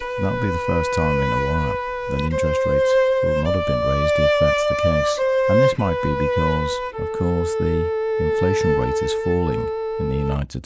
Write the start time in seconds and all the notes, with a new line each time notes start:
0.00 B4
2.31 C5
3.45 D5
5.17 C5
5.78 B4
6.92 A4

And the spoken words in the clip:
So that'll be the first time in a while that interest rates will not have been raised if that's the case. And this might be because, of course, the inflation rate is falling in the United